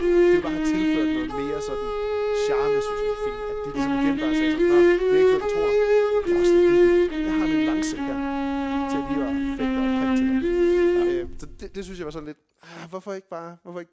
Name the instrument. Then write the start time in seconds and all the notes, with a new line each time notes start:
viola
0.00 F4
0.43 D#4
1.29 G#4
3.75 C#4
4.17 D#4
4.58 F4
4.98 F#4
5.40 G#4
6.25 F4
7.11 D#4
7.96 C#4
9.58 C4
10.41 F4